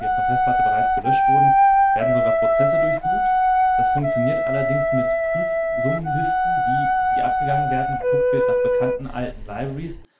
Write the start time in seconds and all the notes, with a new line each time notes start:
0.00 F#5
1.03 G5
1.99 E5
3.01 F#5
4.01 E5
6.02 F#5
8.00 B4